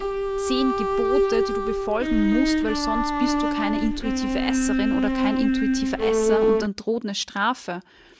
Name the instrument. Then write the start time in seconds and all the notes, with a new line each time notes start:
viola
0.00 G4
2.00 D#4
2.66 D4
4.02 C4
5.98 A3